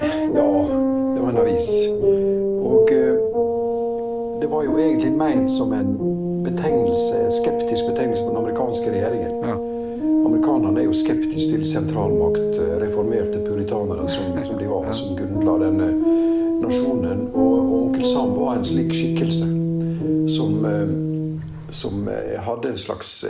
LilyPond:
\new Staff \with { instrumentName = "tuba" } { \time 4/4 \tempo 4 = 90 dis'8 d'8 c'4 ais8 gis8 g4 | a4 ais2 dis'4 | c'4 f4 ais2~ | ais2. dis'4~ |
dis'4 dis4 gis2~ | gis4 cis'2 dis'4 | e'4 b4 c'4 b4 | e2 dis2 | }